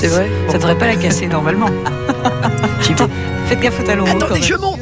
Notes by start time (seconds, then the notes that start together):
0.00 G#3 D#4 G#4 B4
0.31 F#3
0.64 F3 C#4
1.24 F#3 F#4 A#4
1.85 B3 D#5
2.46 G#3 G#4 F5
3.07 F#3 C#4 A#4 F#5
3.69 F#4 C#5
4.00 E4 G#4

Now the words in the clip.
C'est vrai. Ça devrait pas la casser normalement. Faites gaffe au talon haut. Attendez, je monte.